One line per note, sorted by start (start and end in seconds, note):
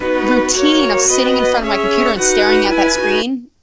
0.00 0.54 B3
0.00 0.54 D#4
0.00 1.07 F#4
0.00 0.53 B4
0.54 1.08 A#3
0.54 1.60 F#4
0.54 1.08 C#5
1.07 1.58 B3
1.07 1.61 B4
1.07 1.62 D#5
1.58 2.12 C#4
1.58 2.14 G#4
1.58 2.16 E5
1.65 2.17 C#5
2.15 2.71 D#4
2.15 2.67 F#4
2.15 3.23 B4
2.15 2.69 F#5
2.67 2.94 E4
2.67 2.98 E4
2.67 3.23 G#5
2.97 3.23 D#4
2.97 3.23 F#4